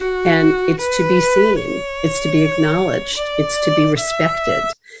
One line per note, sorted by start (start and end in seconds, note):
0.00 0.78 F#4
0.78 1.56 B4
1.56 3.14 C#5
3.15 3.94 D5
3.96 4.73 E5